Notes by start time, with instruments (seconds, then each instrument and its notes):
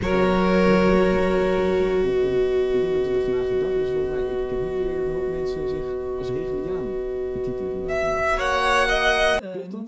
0.01 cello F#3, viola F#4, violin A#4 C#5
2.01 cello B3, violin B4 D#5
7.88 violin E5
8.37 cello A#3, violin C#5 F#5
8.88 violin D#5